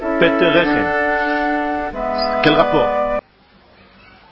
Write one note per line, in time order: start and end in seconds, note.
0.00 0.62 C#4
0.00 0.63 E4
0.00 1.94 A4
0.00 0.63 E5
0.62 1.92 D4
0.62 1.92 F#5
1.92 3.19 G#3
1.92 3.19 B3
1.92 3.19 B4
1.92 2.57 E5
2.57 3.19 D5